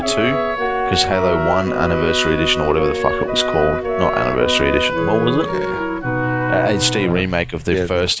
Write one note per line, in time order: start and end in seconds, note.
0.00 0.31 C#4
0.00 0.55 G#4
0.00 1.09 C#5
0.00 0.55 E5
0.31 0.57 B3
0.57 1.11 A#3
0.57 4.93 F#4
0.57 1.10 F#5
1.10 1.65 F#3
1.10 1.64 A#4
1.10 1.65 E5
1.64 2.74 B3
1.64 2.74 B4
1.64 2.74 D#5
2.76 3.31 A#3
2.76 3.27 C#5
3.27 3.82 B3
3.27 3.81 B4
3.27 3.81 D#5
3.82 4.37 A#3
3.82 4.37 C#5
3.82 4.35 E5
4.35 4.92 B3
4.35 5.46 B4
4.35 4.90 D#5
4.92 5.47 E3
4.92 5.49 G#4
4.92 6.03 C#5
5.46 6.03 F#3
5.46 5.75 F#4
5.46 6.00 A#4
5.75 6.01 E4
6.00 7.12 B2
6.00 7.10 D#4
6.00 7.10 F#4
6.00 7.12 B4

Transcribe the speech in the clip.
Two because Halo One Anniversary Edition or whatever the fuck it was called, not Anniversary Edition. What was it? Yeah. A HD remake of the yeah, first